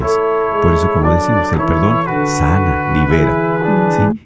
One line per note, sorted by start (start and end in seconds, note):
0.00 0.49 A3
0.00 1.03 E4
0.00 3.10 A4
0.00 1.03 C#5
0.49 1.01 G#3
1.03 1.55 F#3
1.03 1.55 D4
1.03 1.55 D5
1.56 2.08 E3
1.56 2.06 E4
1.56 2.06 C#5
2.06 3.12 D3
2.06 3.09 F#4
2.06 4.12 B4
3.09 4.12 E3
3.09 3.61 E4
3.09 4.12 G#4
3.62 4.12 D4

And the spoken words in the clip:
es. Por eso, como decimos, el perdón sana, libera, ¿sí?